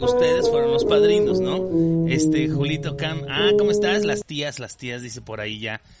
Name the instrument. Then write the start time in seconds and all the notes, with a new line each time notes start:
tuba
0.02 B3
0.42 A#3
0.85 G#3
1.28 F#3
1.70 E3
2.12 D#3
2.52 C#3
3.36 G#3